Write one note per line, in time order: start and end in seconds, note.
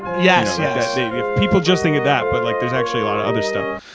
0.00 0.56 F3
0.00 1.62 F4
0.00 0.57 C5
0.00 0.57 G#5
0.56 1.10 A#3
0.56 1.09 C#5
0.56 1.11 G5
1.09 1.65 G#3
1.09 1.63 C5
1.09 1.65 F5
1.64 2.18 G3
1.64 2.18 F#4
1.64 2.16 A#4
1.64 2.18 D#5
2.16 2.73 A3
2.16 3.25 F4
2.16 2.70 C5
2.16 2.45 F5
2.46 2.73 D#5
2.72 2.99 A#3
2.72 3.79 A#4
2.72 3.25 C#5
2.99 3.23 G#3
3.23 3.77 G3
3.23 3.52 D#4
3.23 3.79 D#5
3.53 3.79 C#4